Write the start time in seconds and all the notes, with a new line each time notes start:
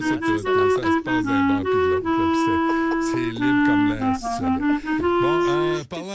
0.00 D#4
0.19 E4
0.42 F#4
0.80 E4
1.04 D#4
1.22 C#4
1.61 F#4
2.02 E4
3.37 D4
3.97 C4
4.20 A#3
4.39 C4
4.58 D4
4.83 D#4
5.00 F4